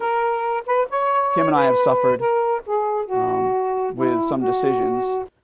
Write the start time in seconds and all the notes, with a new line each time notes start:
0.00 A#4
0.66 B4
0.89 C#5
1.53 B4
2.17 A#4
2.66 G#4
3.05 F#4
3.94 E4
4.37 F#4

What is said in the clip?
Kim and I have suffered um, with some decisions